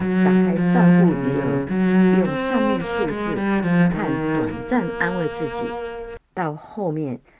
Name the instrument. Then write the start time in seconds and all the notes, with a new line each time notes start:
cello
0.00 F#3
0.57 F3
1.11 C#3
1.69 F#3
2.25 C4
2.80 A#3
3.10 G#3
3.36 G3
3.63 F3
3.93 D#3
4.50 A#3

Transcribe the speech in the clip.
打开账户余额，用上面数字和短暂安慰自己，到后面